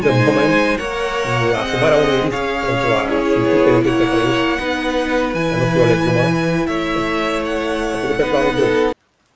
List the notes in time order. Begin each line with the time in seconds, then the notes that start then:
0.00 G#3 D#4 C5 G#5
0.77 A#3 A#4 C#5 F#5
1.53 C4 G#4 D#5
2.31 C#4 C#5 F5
3.08 E4 G#4 C#5
3.45 B3
3.82 A#3 C#5 F#5
4.58 B3 D#4 B4
5.33 E3 E4 G#5
6.66 A3 C#5 E5
7.44 F#5
8.20 B3 D#4 B4
8.56 A4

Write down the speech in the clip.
the moment și asumarea unui risc pentru a simți că de cât că trăiești și a nu fi o legumă, a trecut pe planul 2.